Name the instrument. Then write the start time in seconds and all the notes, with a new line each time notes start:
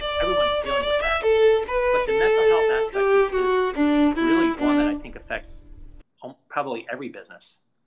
violin
0.00 D5
0.65 C#5
0.82 D5
1.01 E5
1.22 A4
1.67 B4
2.06 A4
2.93 G4
3.32 F#4
3.75 D4
4.16 E4
4.58 D4